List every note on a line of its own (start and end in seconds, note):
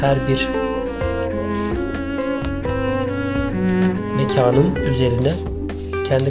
0.00 0.86 C4
0.86 1.30 A#3
1.31 1.75 G#3
1.75 2.63 C#4
2.65 3.08 C4
3.08 3.52 C#4
3.52 3.95 F#3
3.95 4.39 G#3
4.42 4.86 C#3